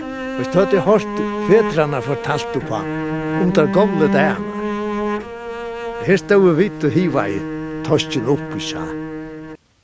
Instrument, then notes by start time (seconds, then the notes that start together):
cello
0.00 C4
0.87 G#3
1.74 A#3
2.61 D#3
3.47 G3
4.35 G#3
5.21 A#3
6.10 D#3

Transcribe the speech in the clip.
Hvis du hadde hørt fetrarna fortalt på, om der gamle dæner. Her stod vi vidt og hiva i torsken opp i seg.